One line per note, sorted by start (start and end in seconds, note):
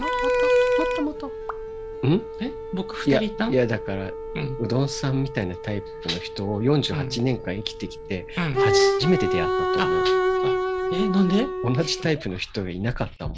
0.00 1.03 B4
1.03 8.53 A4
8.54 9.01 G4
9.01 12.11 F#4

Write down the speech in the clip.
もっともっともっと。ん？え？僕二人いた？いやだからうん。うどんさんみたいなタイプの人を48年間生きてきてうん、初めて出会ったと思う。え、なんで？同じタイプの人がいなかったもん。